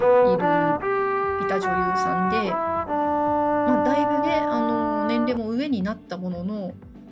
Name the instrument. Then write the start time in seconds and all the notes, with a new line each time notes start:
trombone
0.00 B3
0.39 D4
0.81 G4
1.62 F#4
2.47 E4
2.87 D4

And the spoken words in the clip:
いる、いた女優さんで、まあ、だいぶね、あの、年齢も上になったものの、